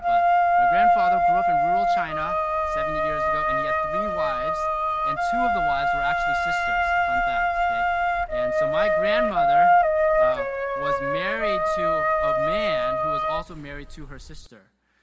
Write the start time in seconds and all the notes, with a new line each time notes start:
0.00 F5
2.07 D#5
5.16 F5
8.28 D#5
9.33 F5
9.82 D#5
10.35 C#5
11.38 D#5